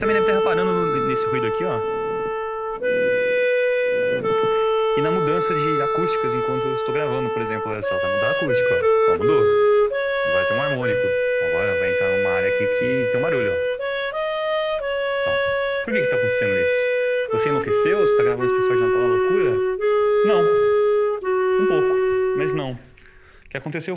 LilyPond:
\new Staff \with { instrumentName = "clarinet" } { \time 4/4 \tempo 4 = 85 a'1 | b'2 a'2~ | a'2. cis''4 | b'8 a'8 gis'4 cis''4~ cis''16 b'8.~ |
b'2.~ b'8 cis''8 | dis''4 cis''4. b'4.~ | b'8 a'8 gis'4 fis'2 | gis'2 fis'2 | }